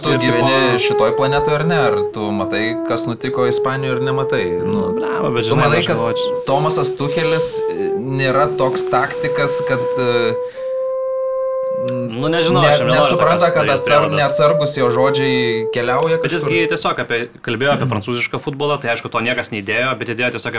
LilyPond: \new Staff \with { instrumentName = "horn" } { \time 4/4 \tempo 4 = 114 e'4 fis'8 gis'8 a'4 gis'4 | e'2 gis'4 a'4~ | a'2.~ a'16 b'8.~ | b'16 fis'4 b'4 a'8 g'8 fis'8.~ |
fis'4~ fis'16 b'2~ b'8. | c''2. b'4 | c''2 b'8 cis''8 d''4 | a'2 b'4 a'4 | }